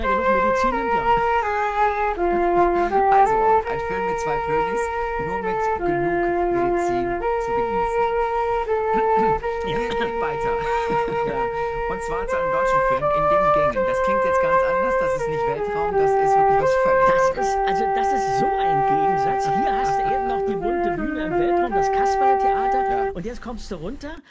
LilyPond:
\new Staff \with { instrumentName = "flute" } { \time 4/4 \tempo 4 = 83 c''4 ais'4 gis'4 f'4 | g'8 a'8 ais'2~ ais'8 a'8 | f'2 ais'2 | a'4 ais'2.~ |
ais'4 c''4 d''4 c''4~ | c''4 ais'8 gis'8 g'4 c''4 | g'1~ | g'8 f'8 dis'8 f'8 g'2 | }